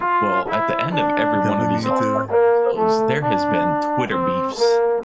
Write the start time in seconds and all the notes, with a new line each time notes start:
0.00 F4
0.47 E4
0.91 D4
1.82 C4
2.30 A#3
2.75 A3
3.21 D4
4.09 C4
4.57 A#3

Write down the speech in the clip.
Well, at the end of every one of these to- episodes, there has been Twitter beefs